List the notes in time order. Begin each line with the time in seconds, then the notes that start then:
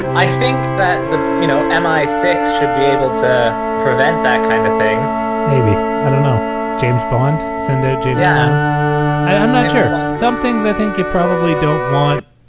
0.00 C3 E4 G4 C5
1.03 C#4 A4
2.00 D4 F5
3.05 A3 C#4 E5
8.12 D3 D4 F#5
10.14 D4 F#4 D5
11.17 B3 B4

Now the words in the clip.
I think that the you know MI6 should be able to prevent that kind of thing. Maybe I don't know. James Bond, send out James Yeah. Bond. I, I'm not James sure. Bond. Some things I think you probably don't want